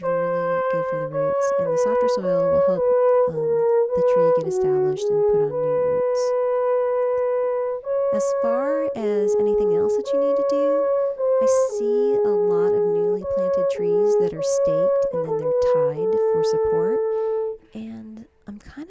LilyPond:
\new Staff \with { instrumentName = "horn" } { \time 4/4 \tempo 4 = 109 c''2 cis''4 b'4 | cis''4 b'4 ais'4 b'4 | fis'4 gis'4 b'2~ | b'2~ b'16 cis''4.~ cis''16~ |
cis''16 gis'2 cis''4.~ cis''16~ | cis''16 c''4 gis'2~ gis'8. | cis''4 gis'4 cis''4. b'16 a'16 | b'4 a'2. | }